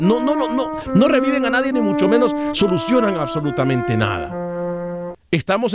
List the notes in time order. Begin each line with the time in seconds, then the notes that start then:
0.00 D#4
0.84 C4
1.70 D4
2.57 E4
3.42 F4
4.28 F3